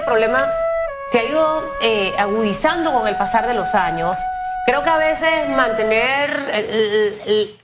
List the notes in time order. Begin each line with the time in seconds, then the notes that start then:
0.00 E5
0.87 C#5
2.61 F#5
5.19 E5